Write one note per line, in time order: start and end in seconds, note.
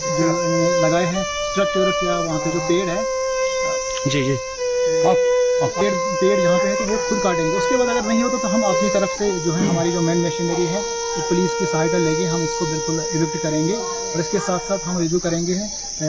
0.00 1.13 C5
1.13 2.28 D5
2.29 4.57 C5
4.57 5.72 B4
5.72 6.87 C5
6.87 8.02 B4
8.02 9.17 C5
9.22 14.99 A#4